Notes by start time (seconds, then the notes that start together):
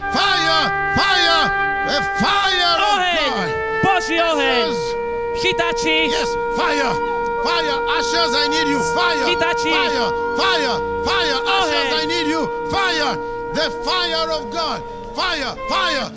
0.00 G4
3.24 A4
4.32 A#4
15.56 C5